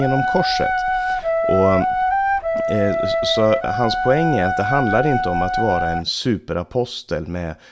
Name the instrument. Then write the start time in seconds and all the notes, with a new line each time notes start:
flute
0.00 F#5
1.22 E5
1.80 F#5
2.09 G5
2.42 E5
3.60 F#5